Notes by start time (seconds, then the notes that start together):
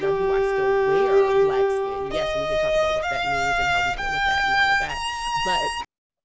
0.00 G4
2.10 D#5
3.02 F5
3.97 G5
4.88 A#5